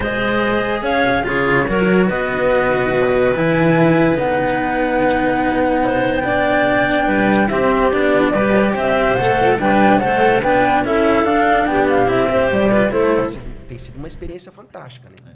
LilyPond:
<<
  \new Staff \with { instrumentName = "flute" } { \time 4/4 \tempo 4 = 144 dis''2 f''4 cis''4~ | cis''4 dis''2. | gis''2 fis''2~ | fis''2~ fis''8. g''4~ g''16~ |
g''2 e''4 d''4~ | d''4 e''4 fis''4 g''4 | fis''4 g''4 e''4 f''4 | g''8 f''8 e''4 d''4 c''4 | }
  \new Staff \with { instrumentName = "clarinet" } { \time 4/4 c''2 cis''4 gis'4 | ais'4 b'2.~ | b'1~ | b'2 c''4 d''4~ |
d''4 b'4 g'2 | b'4 c''2 b'4 | c''4 b'4 a'2 | g'4. c''4 b'8 a'4 | }
  \new Staff \with { instrumentName = "cello" } { \time 4/4 gis'2. f'4 | fis'1 | e'2 dis'2~ | dis'2. d'4~ |
d'2 c'4 d'4 | g'2 a'4 d'4 | a'4 d'4 e'4 d'4~ | d'4 e'8 g'4 f'8 e'4 | }
  \new Staff \with { instrumentName = "cello" } { \time 4/4 gis2 cis'4 cis4 | fis4 b2 b,4 | e2 b2~ | b1~ |
b4 g4 c'4 b4 | g4 c'4 a4 g4 | a4 b4 cis'4 d'4 | b4 c'4 g4 a4 | }
>>